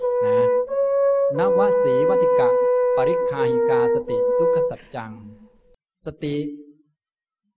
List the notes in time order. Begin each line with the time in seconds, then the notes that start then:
0.00 B4
0.67 C#5
1.34 B4
3.37 A#4
4.07 B4